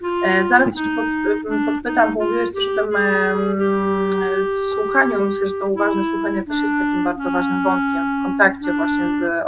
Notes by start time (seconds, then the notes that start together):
0.00 F4
0.73 D#4
1.45 D4
1.82 D#4
2.16 F4
2.52 G4
2.87 G#4
3.56 G4
5.73 E4
6.45 D4
7.15 C#4
8.59 D4